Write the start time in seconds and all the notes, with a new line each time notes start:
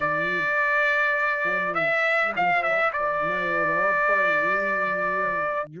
0.00 D5
1.74 E5
2.36 F5
2.62 E5
2.92 D5